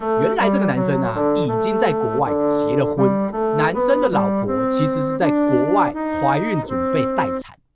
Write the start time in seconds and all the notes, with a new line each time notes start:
0.00 A3
0.39 G3
0.75 F#3
1.13 D3
1.46 A3
2.24 D3
2.96 G3
3.31 A3
3.73 B3
4.11 G3
4.46 C4
5.20 D4
5.93 D#4
6.67 C4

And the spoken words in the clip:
原来这个男生啊，已经在国外结了婚，男生的老婆其实是在国外怀孕准备待产，